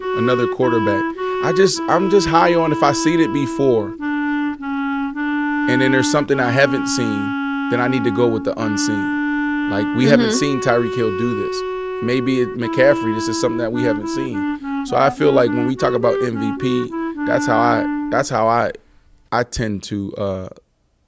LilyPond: \new Staff \with { instrumentName = "clarinet" } { \time 4/4 \tempo 4 = 105 fis'4 e'4 fis'4 e'4~ | e'2. d'4 | cis'4 d'2 cis'4~ | cis'2. d'4~ |
d'2 fis'2~ | fis'2 e'2 | d'8 e'8 d'8 cis'8 b8 cis'8 d'8 fis'8 | g'8 cis'8 fis'8 e'8 d'2 | }